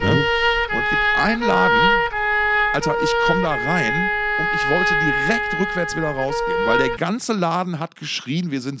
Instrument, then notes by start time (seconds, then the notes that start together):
oboe
0.00 A#4
0.68 G#4
1.40 A#4
2.11 G#4
2.80 A#4
3.49 G#4
6.28 A#4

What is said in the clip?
Ne? Mhm. Und es gibt einen Laden, Alter, ich komme da rein und ich wollte direkt rückwärts wieder rausgehen, weil der ganze Laden hat geschrien, wir sind